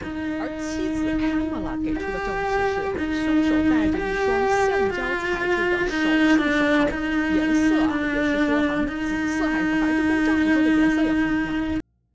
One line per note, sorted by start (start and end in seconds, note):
0.03 1.96 D#4
1.96 2.94 G4
2.97 3.93 D#4
3.93 4.90 G4
4.90 5.88 F4
5.89 6.38 D#4
6.38 6.87 D4
6.90 7.89 D#4
7.89 8.87 D4
8.87 11.80 D#4